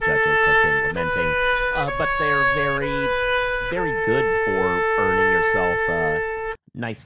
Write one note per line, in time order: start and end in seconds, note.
0.00 0.94 A4
0.95 1.87 B4
1.87 2.80 C#5
2.80 3.74 B4
3.75 6.55 A4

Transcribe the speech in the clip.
judges have been lamenting. Uh, but they're very, very good for earning yourself a nice